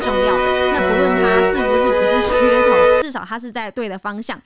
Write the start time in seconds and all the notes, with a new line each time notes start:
0.00 B3 F#4 B4 D#5
0.76 F#3 E5
1.17 A#4
1.54 B3 B4 D#5
1.89 G#4
2.29 A4 B4 D#5